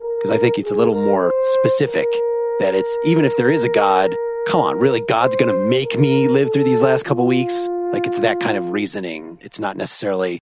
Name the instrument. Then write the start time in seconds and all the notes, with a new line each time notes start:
horn
0.00 A#4
0.62 G#4
0.92 A#4
1.21 C5
1.83 A#4
5.19 C5
5.82 A#4
6.42 A4
7.05 F4